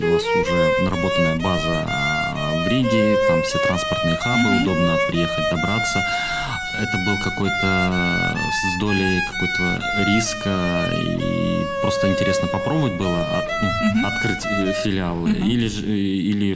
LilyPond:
\new Staff \with { instrumentName = "violin" } { \time 4/4 \tempo 4 = 129 gis'8 ais'8 c''4 cis''4 dis''4 | f''4 dis''4 c''4. cis''8 | dis''4 f''4 cis''4 dis''4 | f''2 fis''2 |
f''4 fis''4 a''4 gis''4 | fis''4 f''4 dis''2 | cis''1 | dis''4 e''4 fis''4 e''8 dis''8 | }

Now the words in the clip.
у вас уже наработанная база э, в Риге, там все транспортные хабы, угу. удобно приехать, добраться. Это был какой-то с долей какой-то риска, и просто интересно попробовать было а, ну, угу. открыть э, филиал? Угу. Или, или